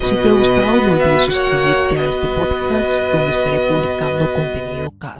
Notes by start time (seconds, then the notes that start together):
0.00 B2 F#4 B4 D#5
0.63 B3
0.99 E5
1.28 A#3 C#5 F#5
1.96 B3 B4 D#5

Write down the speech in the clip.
Si te ha gustado no olvides suscribirte a este podcast donde estaré publicando contenido cada